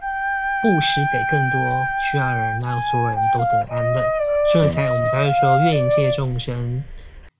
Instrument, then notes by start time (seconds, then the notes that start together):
flute
0.00 G5
2.62 G#5
3.15 G5
3.37 F5
3.69 D#5
4.19 D5
4.72 D#5
5.23 F5
5.72 D5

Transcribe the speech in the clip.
布施给更多需要的人，让所有人都得安乐，所以才我们才会说愿一切众生，